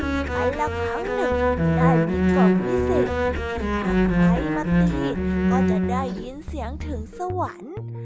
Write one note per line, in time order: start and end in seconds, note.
0.00 0.26 C#4
0.27 0.53 B3
0.53 1.05 A#3
1.07 1.57 B3
1.57 2.08 E3
2.08 2.59 F#3
2.59 3.06 B2
3.06 3.32 B3
3.36 3.60 A#3
3.60 3.85 G#3
3.85 4.09 F#3
4.09 4.35 F3
4.38 4.64 D#3
4.65 4.90 F3
4.90 5.13 C#3
5.13 6.16 F#3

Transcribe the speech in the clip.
กันละครั้งหนึ่งได้มีกล่องวิเศษที่ถ้าใครมาตีก็จะได้ยินเสียงถึงสวรรค์